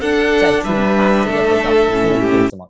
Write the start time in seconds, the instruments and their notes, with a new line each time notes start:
0.00 cello D4, viola D4, violin A4 F#5
0.63 cello G3, violin B4 E5
1.26 cello A3, violin A4
1.87 cello A2, viola C#4
2.20 violin G4